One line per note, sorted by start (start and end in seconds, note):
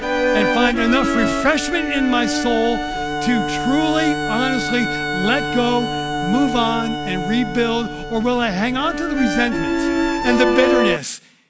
0.00 0.73 B3
0.00 0.73 D4
0.00 0.75 B4
0.00 0.75 G5
0.73 1.44 C#4
0.73 1.42 E4
0.73 10.25 A4
0.73 1.48 E5
1.42 9.47 D4
1.42 2.90 D4
1.50 9.15 F#5
2.95 8.77 D3
8.77 9.47 D4
9.15 9.51 G5
9.47 10.20 C#4
9.47 10.25 E4
9.47 10.96 A5
10.25 10.96 B3
10.25 10.96 F4
10.25 10.96 D5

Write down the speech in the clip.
and find enough refreshment in my soul to truly, honestly let go move on and rebuild, or will I hang on to the resentment and the bitterness